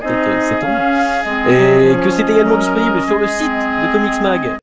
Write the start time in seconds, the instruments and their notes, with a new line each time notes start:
0.00 bassoon C4, clarinet D#4, oboe G#4, flute D#5
0.61 bassoon C#4, clarinet C#4, flute F5
1.23 bassoon G#3, clarinet C4, flute D#5
1.57 bassoon F#3
1.82 bassoon F3, clarinet C#4, flute C#5
2.15 flute D#5
2.42 bassoon F#3, oboe A#4
3.06 bassoon G#3, oboe G#4
3.37 clarinet C4